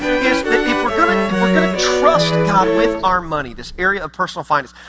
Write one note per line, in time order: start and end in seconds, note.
0.00 0.22 B3
0.00 0.22 D4
0.00 0.44 B4
0.00 0.43 G5
0.22 0.43 C#4
0.22 0.42 E4
0.42 0.86 D4
0.42 0.64 F#4
0.42 0.65 A4
0.42 0.88 F#5
0.65 0.88 G4
0.65 0.86 B4
0.86 1.07 A3
0.86 1.30 A4
0.86 2.15 C#5
0.86 1.31 E5
1.07 1.29 G3
1.30 1.73 F#3
1.30 1.71 A#4
1.30 1.52 F#5
1.53 1.74 E5
1.71 2.14 B3
1.71 2.14 F#4
1.71 2.60 D5
2.14 2.57 E3
2.14 2.58 G#4
2.14 2.58 B4
2.58 3.05 A3
2.58 3.03 E4
2.58 3.01 A4
2.58 3.03 C#5